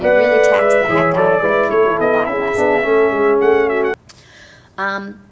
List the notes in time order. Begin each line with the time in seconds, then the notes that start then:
0.00 B3 B4 D5 F#5
0.29 A3
0.56 G#3 E5
0.86 E3 G#4 C#5
1.15 F#3 A4 D5
1.41 G#3 E4 B4
1.70 A3 A4 C#5
1.99 B3 D#5
2.25 C#4 G#4 E5
2.56 B3 D4
2.81 A3 C#4 A4
3.11 G#3 G#4
3.40 A3 F#5
3.69 F#4 E5
3.83 F#5